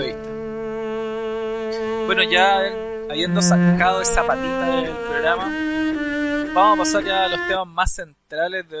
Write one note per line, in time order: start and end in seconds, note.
0.00 3.24 A3
3.25 3.79 F3
3.80 4.31 A#3
4.31 4.85 C4
4.86 5.41 A#3
5.42 5.94 D#4
5.94 6.46 D4
6.46 7.00 D#4
7.02 7.56 F4